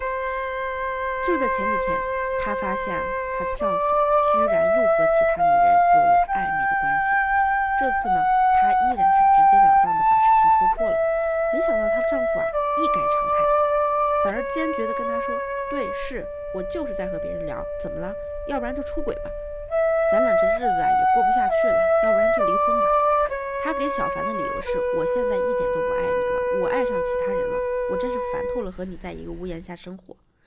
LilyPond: \new Staff \with { instrumentName = "flute" } { \time 4/4 \tempo 4 = 67 c''1 | d''4 e''4 f''4 g''4~ | g''4 fis''4 g''4 a''4 | e''2 d''2 |
cis''2 d''2~ | d''2 e''4 fis''4 | e''4 d''4 cis''4. b'8~ | b'1 | }